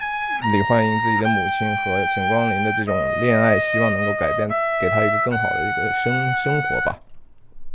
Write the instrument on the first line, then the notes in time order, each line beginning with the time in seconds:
trumpet
0.00 G#5
0.41 A#5
1.24 G5
2.86 D#5
4.49 E5
5.31 F#5